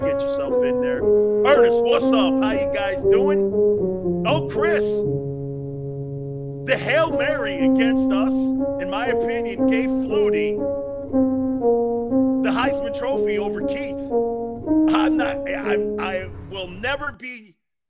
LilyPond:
\new Staff \with { instrumentName = "tuba" } { \time 4/4 \tempo 4 = 119 cis'4 b4 gis4 ais4 | c'4 cis'4 g4 gis8 fis8 | f8 cis8 gis4 cis2~ | cis2 cis'4 c'4~ |
c'4 cis'4 ais4 c'4 | gis4 cis'4 c'4 ais4 | c'4 cis'4 gis4 cis'4 | ais4 dis'4 cis'4 gis4 | }